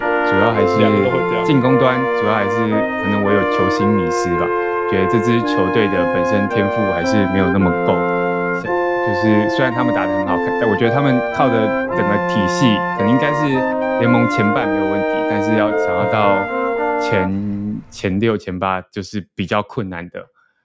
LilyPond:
<<
  \new Staff \with { instrumentName = "trumpet" } { \time 4/4 \tempo 4 = 111 ais'4 f''2 d''4~ | d''4 dis''4 d''4 c''4~ | c''2 gis''2 | g''2 f''2 |
a''2 ais''4 a''4 | g''2 a''2 | ais''4 a''8 g''8 f''4 g''4~ | g''4 f''2. | }
  \new Staff \with { instrumentName = "horn" } { \time 4/4 f'4. g'8 a'4 ais'4~ | ais'4. a'8 ais'2 | a'2 ais'4 c''4 | d''4 c''8 g'8 a'2 |
c''2 d''4 a'4 | d''4 c''2. | d''4 c''4. ais'4.~ | ais'4 c''4 ais'2 | }
  \new Staff \with { instrumentName = "trombone" } { \time 4/4 d'4 c'4 f'2~ | f'4 dis'4 f'2~ | f'1~ | f'4 e'4 c'2 |
f'1~ | f'4 e'4 f'2~ | f'4 dis'4 f'4 dis'4~ | dis'2 d'8 c'8 d'4 | }
  \new Staff \with { instrumentName = "tuba" } { \time 4/4 ais4 a4 f4 ais4~ | ais4 c'4 d'8 dis'8 f'4~ | f'2 d'4 c'4 | ais4 c'4 f2 |
f'4 e'4 d'4 c'4 | ais4 c'4 f2 | ais4 c'4 d'4 dis'4~ | dis'4 a4 ais2 | }
>>